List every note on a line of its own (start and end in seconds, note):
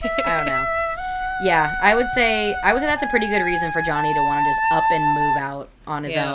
0.01 0.96 E5
0.96 2.92 F#5
2.96 3.93 G#5
3.93 5.39 A5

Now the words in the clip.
I don't know. Yeah, I would say I would say that's a pretty good reason for Johnny to want to just up and move out on his Yeah.